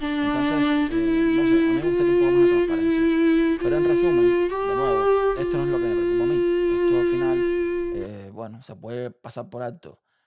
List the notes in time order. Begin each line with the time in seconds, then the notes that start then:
0.00 D4
0.91 E4
1.82 F4
2.67 E4
3.60 F4
4.49 G4
5.36 F4